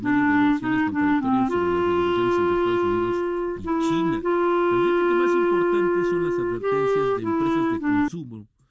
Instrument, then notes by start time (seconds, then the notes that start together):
clarinet
0.00 D4
0.59 D#4
0.91 D4
1.20 C4
1.48 F4
3.64 E4
4.21 F4
6.60 G4
7.21 E4
7.79 D4